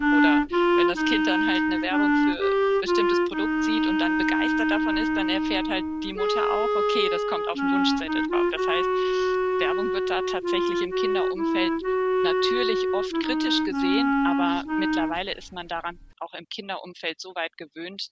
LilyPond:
\new Staff \with { instrumentName = "clarinet" } { \time 4/4 \tempo 4 = 127 d'4 f'4 dis'2 | d'4 g'4 f'4 dis'4~ | dis'1~ | dis'4 gis'2. |
cis'4 dis'8 f'8 fis'2~ | fis'2 f'4 fis'4 | e'4 fis'2~ fis'8. e'16 | dis'4 cis'2 dis'4 | }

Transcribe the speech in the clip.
Oder wenn das Kind dann halt eine Werbung für ein bestimmtes Produkt sieht und dann begeistert davon ist, dann erfährt halt die Mutter auch, okay, das kommt auf den Wunschzettel drauf. Das heißt, Werbung wird da tatsächlich im Kinderumfeld natürlich oft kritisch gesehen, aber mittlerweile ist man daran auch im Kinderumfeld so weit gewöhnt,